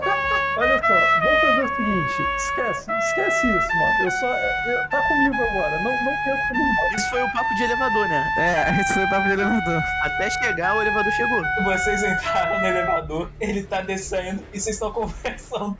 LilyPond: \new Staff \with { instrumentName = "trumpet" } { \time 4/4 \tempo 4 = 147 cis''4. dis''8 e''4 dis''4 | cis''2. e''4~ | e''4 a''4 fis''2 | a''4 gis''2. |
a''4 fis''8 g''8 a''2~ | a''4 g''2 fis''4~ | fis''2 gis''2 | fis''2 e''2 | }